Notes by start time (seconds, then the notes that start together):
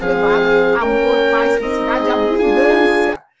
0.00 F3 C4 G#4 F5
0.79 A#3 C#4 A#4 G5
1.60 C4 D#4 D#5
1.98 G#4
2.35 D4 F4 G#5